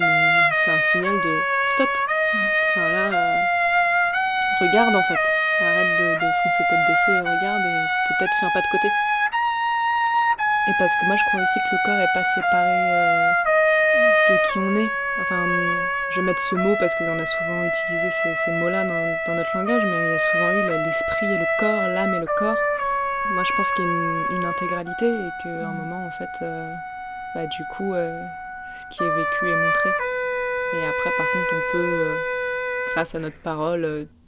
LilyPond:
\new Staff \with { instrumentName = "trumpet" } { \time 4/4 \tempo 4 = 58 f''8 dis''8 cis''4 dis''4 f''4 | fis''4 dis''4 f''4 fis''4 | gis''4 ais''4 gis''4 fis''4 | f''4 dis''4 cis''2 |
e''2. dis''4 | e''4. d''8 cis''2 | fis''1 | d''4 b'2. | }